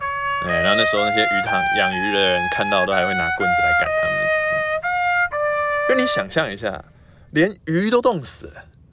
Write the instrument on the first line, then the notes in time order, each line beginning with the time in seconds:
trumpet
0.00 C#5
0.48 D#5
0.96 F5
1.45 G5
1.91 G#5
2.91 F#5
3.39 F5
3.85 D#5
4.82 F5
5.31 D5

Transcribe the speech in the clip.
哎，然后那时候那些鱼塘养鱼的人看到都还会拿棍子来赶他们。这样，就你想象一下，连鱼都冻死了，